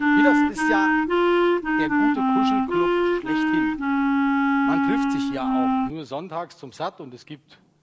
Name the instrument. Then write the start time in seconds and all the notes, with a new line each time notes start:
clarinet
0.00 D4
0.55 D#4
1.07 F4
1.62 D#4
1.88 D4
2.14 C4
2.67 F4
3.23 D#4
3.78 C#4
5.39 C4